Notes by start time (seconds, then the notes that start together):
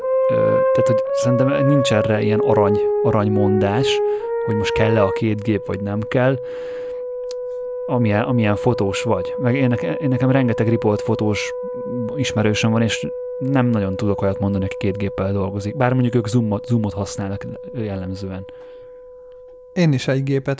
0.00 C5
1.05 C#5
2.12 G#4
3.18 F#4
3.68 G#4
4.20 A#4
5.26 B4